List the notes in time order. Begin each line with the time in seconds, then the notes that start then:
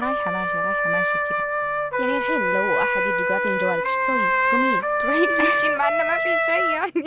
0.00 D5
1.91 B4
3.84 C5
4.82 D5
5.81 E5